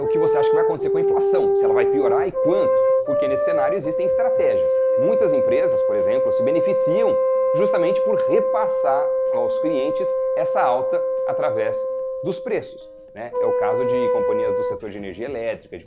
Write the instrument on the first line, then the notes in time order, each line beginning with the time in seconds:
horn
0.00 A4
0.78 G4
2.33 C5
3.05 D5
3.83 C5
13.31 B4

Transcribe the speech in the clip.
o que você acha que vai acontecer com a inflação, se ela vai piorar e quanto, porque nesse cenário existem estratégias. Muitas empresas, por exemplo, se beneficiam justamente por repassar aos clientes essa alta através dos preços. Né? É o caso de companhias do setor de energia elétrica, de